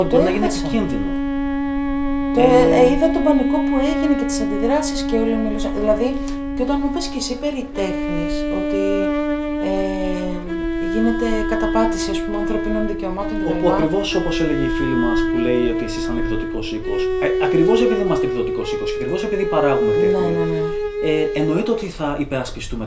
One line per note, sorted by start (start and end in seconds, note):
0.00 7.73 C#4
7.73 10.45 D4
10.47 13.18 E4
13.18 14.09 D#4
14.09 16.81 E4
16.81 18.62 F#4
18.62 21.81 G#4